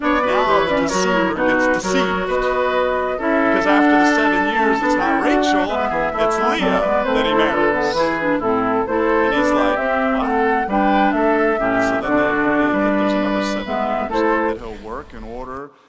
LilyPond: <<
  \new Staff \with { instrumentName = "flute" } { \time 4/4 \tempo 4 = 132 d''4 cis''8 d''16 e''16 cis''4 b'4 | cis''4 dis''2 e''4 | fis''4 a''2 g''8 fis''8~ | fis''8 e''2 d''4 c''8~ |
c''8 b'2 a'4 c''8~ | c''8 d''4 e''4 fis''4 g''8~ | g''8 e''2 d''4.~ | d''2 e''4 c''4 | }
  \new Staff \with { instrumentName = "oboe" } { \time 4/4 cis''8 b'4. ais'4 fis'4 | ais'4 b'2 a'4~ | a'1 | fis'8 b'8 gis'8 e'4 a'8 b'4 |
a'4. gis'4 e'4 a'8~ | a'4 g'4. a'4 b'8~ | b'8 a'4 g'4 fis'4. | b'2. a'4 | }
  \new Staff \with { instrumentName = "clarinet" } { \time 4/4 d'8 fis'8 g'8 cis'8 fis'8 e'8 dis'4 | fis'2. e'4 | d'2 cis'8 d'8 e'8 fis'8 | d'8 b4 a8 b8 c'8 b8 c'8 |
e'8 f'8 b8 e'8 d'8 c'4 e'8~ | e'8 d'4 c'2 d'8~ | d'4. cis'4 d'4.~ | d'2 b4 e'4 | }
  \new Staff \with { instrumentName = "bassoon" } { \time 4/4 b4 e4 fis4 b,4 | fis4 b2 cis'4 | d'2 a8 b8 cis'8 d'8~ | d'8 gis8 e8 a4 fis8 gis8 a8~ |
a8 d4 e4 a,4 a8~ | a8 b4 c'4 a4 g8~ | g8 a4 a,4 d4. | g2 gis4 a4 | }
>>